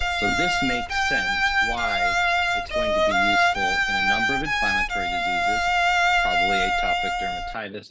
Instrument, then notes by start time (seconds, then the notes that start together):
violin
0.00 F5
0.89 G5
1.76 F5
2.70 D#5
3.11 F5
3.54 G5
4.45 G#5
4.89 F5